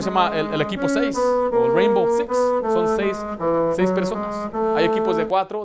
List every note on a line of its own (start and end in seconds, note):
0.00 0.74 G#3
0.74 1.12 C#4
1.14 1.50 B3
1.50 2.25 A#3
2.27 2.61 B3
2.61 2.99 A3
2.99 3.36 G#3
3.38 3.76 E3
3.78 4.12 F#3
4.12 4.50 G#3
4.52 5.27 A3